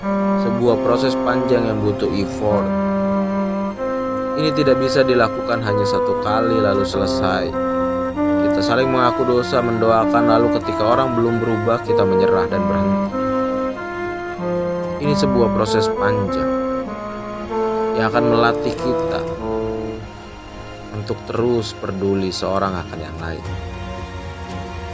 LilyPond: \new Staff \with { instrumentName = "bassoon" } { \time 4/4 \tempo 4 = 96 g4 c2. | g2 c'2~ | c'4 b4 c'4 c4 | c'4 d'4 e'4 f'4 |
d'4 e'4 f'4 ais4 | g4 c'4 f'4 f4 | g4 a8 b8 c'4 gis4 | a4 d4 e4 a,4 | }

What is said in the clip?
Sebuah proses panjang yang butuh effort. Ini tidak bisa dilakukan hanya satu kali lalu selesai. Kita saling mengaku dosa, mendoakan, lalu ketika orang belum berubah, kita menyerah dan berhenti. Ini sebuah proses panjang yang akan melatih kita untuk terus peduli seorang akan yang lain.